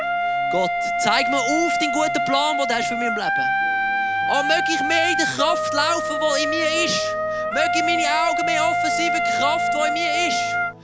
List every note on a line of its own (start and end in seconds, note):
0.00 3.21 F5
3.23 5.37 G5
5.37 7.51 D#5
7.51 10.72 F5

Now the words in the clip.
Gott, zeig mir auf den guten Plan, den du hast für mein Leben. Oh, möge ich mehr in der Kraft laufen, die in mir ist. Möge meine Augen mehr offensive Kraft, die in mir ist.